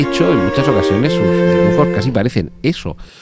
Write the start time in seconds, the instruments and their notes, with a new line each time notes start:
0.00 cello A#3, viola C#4, violin F4 C#5
0.51 viola D#4, violin G4
1.03 cello F3, viola F4, violin A4 C5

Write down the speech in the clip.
hecho, en muchas ocasiones sus dibujos casi parecen eso,